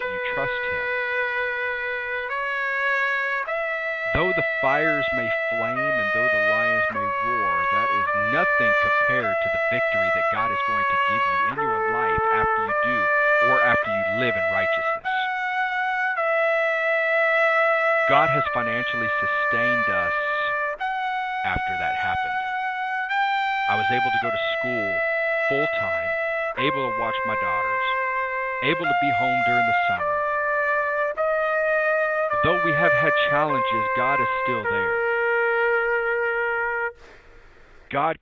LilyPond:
\new Staff \with { instrumentName = "trumpet" } { \time 4/4 \tempo 4 = 52 b'2 cis''4 e''4~ | e''4 dis''4 cis''4 d''4 | e''4 cis''4 a'4 d''4 | e''4 fis''4 e''2 |
d''2 fis''2 | g''4 e''2 c''4~ | c''4 f''4 d''4 dis''4 | d''4 c''4 ais'2 | }